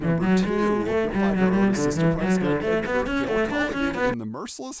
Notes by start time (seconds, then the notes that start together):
0.02 E3
0.21 F#3
0.45 G#3
0.86 A3
1.14 G3
1.35 F#3
1.52 G3
1.76 D3
1.95 E3
2.20 F#3
2.41 D3
2.61 A3
2.85 B3
3.06 C#4
3.27 A3
3.50 D4
3.72 C#4
3.94 B3